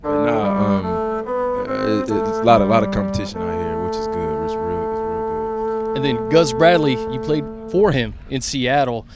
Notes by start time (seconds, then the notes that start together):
0.03 D3
0.41 G3
0.81 A3
1.25 B3
1.66 C4
2.08 A3
2.46 G3
3.33 A3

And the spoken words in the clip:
But nah, um, uh, it, it's a lot of lot of competition out here, which is good. It's real, it's real good. And then Gus Bradley, you played for him in Seattle.